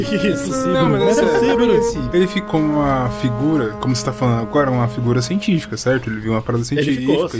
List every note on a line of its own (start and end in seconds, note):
0.00 0.48 C#4
0.48 0.96 C4
0.98 1.92 A#3
1.92 5.73 G#3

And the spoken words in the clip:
Isso. Possível. Não, mas é é possível. assim, ele ficou uma figura, como você tá falando agora, uma figura científica, certo? Ele viu uma parada científica ficou, e sim.